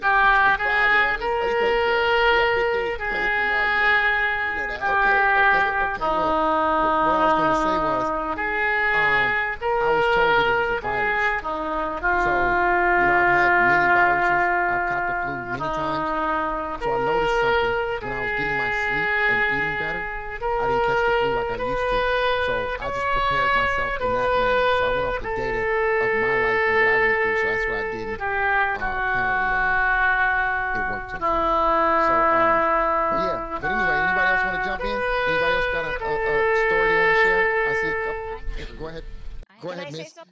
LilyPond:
\new Staff \with { instrumentName = "oboe" } { \time 4/4 \tempo 4 = 50 g'8 gis'8 ais'4. gis'4. | g'4 dis'2 gis'4 | ais'4 gis'8 dis'8 f'2~ | f'4 dis'4 ais'4 gis'4~ |
gis'4 ais'4 b'4 cis''4 | b'4 a'2~ a'8 g'8 | fis'2 e'2 | fis'4 b'4 a'2 | }